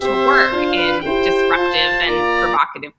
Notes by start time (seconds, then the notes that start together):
0.00 C4 G4 C5 E5
0.51 D4 F4 F5
0.76 B4
1.00 E4 C5 G5
1.07 G4
1.55 F4 A5
2.06 A#3 D5 A#5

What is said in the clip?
to work in disruptive and provocative